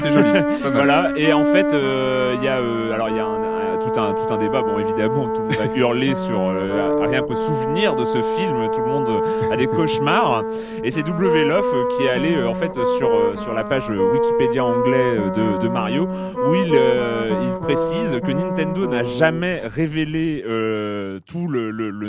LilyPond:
\new Staff \with { instrumentName = "bassoon" } { \time 4/4 \tempo 4 = 99 d'4 cis'4 d'4 gis4~ | gis4 a2.~ | a2 fis4 d4 | a1~ |
a2 gis8 ais8 b4 | fis4 b8 ais8 gis4 ais4 | b4 fis2 b8 ais8 | gis8 fis8 e4 fis4 b,4 | }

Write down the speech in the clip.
c'est joli, pas mal. Voilà et en fait euh, il y a euh, alors il y a un, un- tout un tout un débat bon évidemment tout le monde a hurlé sur euh, rien qu'au souvenir de ce film tout le monde euh, a des cauchemars et c'est W Love euh, qui est allé euh, en fait sur euh, sur la page euh, Wikipédia anglais euh, de, de Mario où il euh, il précise que Nintendo n'a jamais révélé euh, tout le, le, le